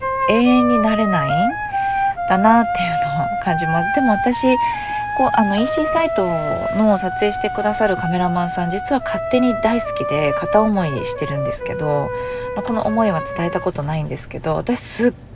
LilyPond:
\new Staff \with { instrumentName = "flute" } { \time 4/4 \tempo 4 = 140 c''4 d''4 dis''4 f''8 gis''8 | g''4 f''2. | g''2 ais''4 gis''4~ | gis''4 dis''4 e''2 |
fis''1~ | fis''4 e''2 d''4~ | d''4 cis''8 b'8 cis''8 d''8 b'4~ | b'2 cis''2 | }